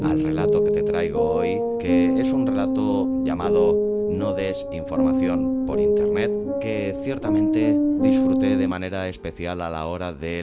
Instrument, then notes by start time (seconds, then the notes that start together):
tuba
0.00 D#3
0.37 G#3
1.14 A#3
1.86 C4
3.42 G#3
4.18 C#4
4.94 C4
5.71 G#3
6.45 C#4
7.24 D#4
7.60 D4
7.99 C4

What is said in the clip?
al relato que te traigo hoy, que es un relato llamado No des información por Internet, que ciertamente disfruté de manera especial a la hora de